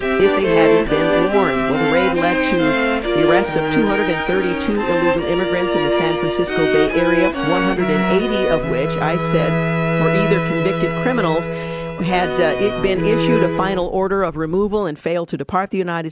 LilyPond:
<<
  \new Staff \with { instrumentName = "violin" } { \time 4/4 \tempo 4 = 139 e''8 d''8 c''4 d''4 e''4 | f''4 g''4 f''4 d''4 | g''2. a''4 | ais''2. fis''4 |
gis''4 fis''4 e''4 dis''4 | e''1~ | e''1 | dis''2 b'2 | }
  \new Staff \with { instrumentName = "violin" } { \time 4/4 g'4 a'4 g'2 | a'8 b'8 c''2 ais'4~ | ais'2. c''4 | d''2. dis''4 |
b'4 cis''4 ais'4 b'4~ | b'1~ | b'1~ | b'4. a'8 gis'2 | }
  \new Staff \with { instrumentName = "viola" } { \time 4/4 c'8 d'8 e'4 d'4 c'4~ | c'4 dis'4 c'4 f'4 | dis'1 | f'2. fis'4 |
e'4 cis'4 fis'2 | gis'1~ | gis'1 | fis'2 e'2 | }
  \new Staff \with { instrumentName = "cello" } { \time 4/4 c'8 b8 a4 b4 c'4~ | c'2 a4 ais4 | dis4 dis'4 cis'4 c'4 | ais2. dis'4 |
e'4 ais4 fis4 b4 | e1~ | e1 | b4 b,4 e2 | }
>>